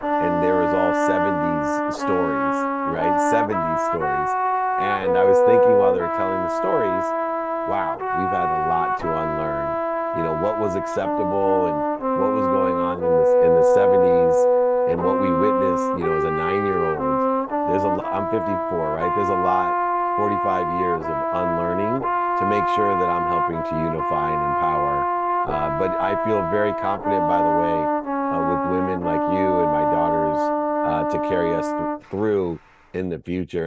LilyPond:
\new Staff \with { instrumentName = "trombone" } { \time 4/4 \tempo 4 = 60 d'2 cis'4 d'8 e'8 | fis'4 b4 e'2 | fis'4 e'2 d'4 | c'4 b2 c'4 |
g'4 c'8 d'8 e'4 f'4~ | f'4 e'4 f'4. e'8 | f'4. e'4. d'4 | cis'4 d'2. | }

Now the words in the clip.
and there was all 70s stories right? 70s stories. And i was thinking while they were telling the stories wow, we've had a lot to unlearn. You know, what was acceptable and what was going on in this in the 70s and what we witnessed, you know, as a nine year old. There's a lot, I'm 54, right? There's a lot, 45 years of unlearning to make sure that I'm helping to unify and empower. Uh, but I feel very confident, by the way, uh, with women like you and my daughters uh, to carry us th- through in the future.